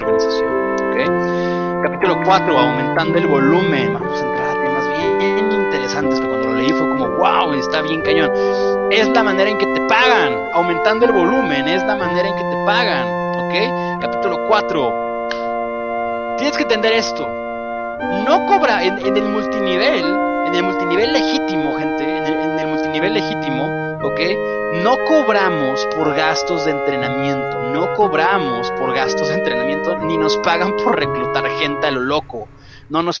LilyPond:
<<
  \new Staff \with { instrumentName = "trumpet" } { \time 4/4 \tempo 4 = 60 a'2 b'4 c''4 | d''4 b'4 e''4 d''4~ | d''4 e''4 f''4 g''4 | a''2 f''2~ |
f''2 g''4 dis''4 | f''4 g''2. | dis''2 f''2 | cis''4 dis''4 c''4 cis''4 | }
  \new Staff \with { instrumentName = "horn" } { \time 4/4 e'4 f'2 g'4 | a'4 g'2 a'4 | g'2 a'4 ais'8 c''8~ | c''2 d''2~ |
d''2. c''4~ | c''8 ais'2.~ ais'8 | c''2 cis''4. b'8 | ais'2 gis'2 | }
  \new Staff \with { instrumentName = "trombone" } { \time 4/4 c'2 d'4 g4 | d'2 c'2 | b4 c'4. f'4 e'8 | f'1~ |
f'2 d'4 g'4 | f'4 dis'2.~ | dis'4 gis'2. | fis'4 dis'2 e'4 | }
  \new Staff \with { instrumentName = "tuba" } { \time 4/4 a8 g8 f4 e8 d8 e4 | fis4 g4 c'4 fis4 | g4 c'4 a4 c'4 | f2 ais2~ |
ais2 b4 c'4 | d'4 dis'2 dis4 | gis2 cis'4 cis4 | fis4 g4 gis4 cis4 | }
>>